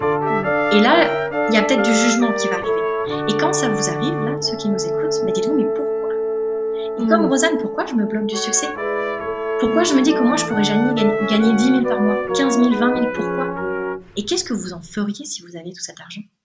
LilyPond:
<<
  \new Staff \with { instrumentName = "trumpet" } { \time 4/4 \tempo 4 = 137 d''8 e''8 f''4 g''4 f''8 e''8 | f''4 d''4 cis''4 d''4~ | d''2 e''2~ | e''1~ |
e''2. cis''4 | d''4 cis''2 d''4 | fis''4 e''4 fis''4 d''4 | cis''4 b'2 ais'4 | }
  \new Staff \with { instrumentName = "horn" } { \time 4/4 a'4 d''4 e''4 d''4~ | d''4 ais'4 a'2~ | a'1~ | a'1~ |
a'1 | b'4 a'2.~ | a'4.~ a'16 g'16 fis'2~ | fis'8 e'8 dis'4 gis'4 fis'4 | }
  \new Staff \with { instrumentName = "trombone" } { \time 4/4 f'8 g'8 a'4 ais'4 a'4~ | a'4 g'4 e'4 fis'4~ | fis'2 cis'2~ | cis'1~ |
cis'2. fis'4 | e'2. a4 | d'4. cis'4. b4 | ais4 b4 cis'2 | }
  \new Staff \with { instrumentName = "tuba" } { \time 4/4 d4 d'4 cis'4 d'4 | g2 a4 d4~ | d2 a2~ | a1~ |
a1 | gis4 a4. g8 fis8 e8 | d4 a4 ais4 b4 | fis4 gis8 fis8 f4 fis4 | }
>>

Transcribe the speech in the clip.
Mm. Et là, il y a peut-être du jugement qui va arriver. Et quand ça vous arrive, là, ceux qui nous écoutent, mais dites-vous, mais pourquoi? Et comme mm. Rosanne, pourquoi je me bloque du succès? Pourquoi je me dis que moi, je pourrais gagner, gagner 10 000 par mois, 15 000, 20 000 Pourquoi? Et qu'est-ce que vous en feriez si vous aviez tout cet argent?